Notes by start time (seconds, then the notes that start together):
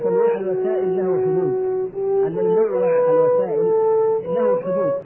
0.00 A#4
0.38 F#4
1.93 G4
2.32 A4
2.69 B4
3.46 A4
4.24 B4
4.62 C#5